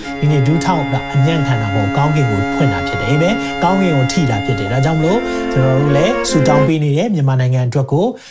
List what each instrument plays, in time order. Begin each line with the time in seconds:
0.00 cello C#3, viola C#4, violin G#4 F5
5.05 cello A3, viola C4, violin F4
5.85 viola A#3, violin C#5
5.91 cello A#3
6.27 cello G#3, viola C4, violin C5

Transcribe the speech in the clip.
ဒီနေ့ဒူးထောက်တာအညံ့ခံတာမဟုတ်ကောင်းကင်ကိုဖွင့်တာဖြစ်တယ်အာမင်ကောင်းကင်ကိုထိတာဖြစ်တယ်ဒါကြောင့်မလို့ကျွန်တော်တို့လည်းဆူတောင်းပေးနေတယ်မြန်မာနိုင်ငံအတွက်ကို